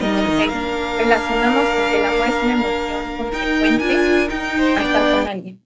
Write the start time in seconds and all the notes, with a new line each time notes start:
0.00 G3 D#4 A#4 D#5
0.27 D#3
0.48 A#3 D4 F5
3.32 D#4 G5
3.78 D4 F4 G#5
4.28 D#4 G5
4.57 C5
4.78 B3 D4 D5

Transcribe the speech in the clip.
Entonces, relacionamos con que el amor es una emoción consecuente a estar con alguien.